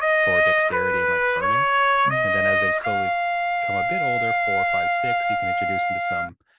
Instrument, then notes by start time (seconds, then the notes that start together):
trumpet
0.00 D#5
0.71 B4
1.41 C#5
2.10 D#5
2.83 F5